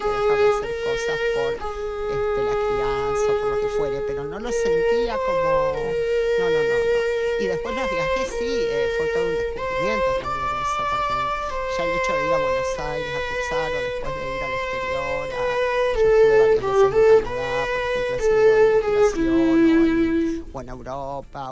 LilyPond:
\new Staff \with { instrumentName = "viola" } { \time 4/4 \tempo 4 = 94 gis'4 ais'4. gis'4.~ | gis'2. ais'4 | c''4 ais'2. | c''4 ais'2 c''4 |
d''2 c''2 | b'2 c''2 | b'4 a'4 g'8 a'8 b'4~ | b'8 a'4 gis'8 e'2 | }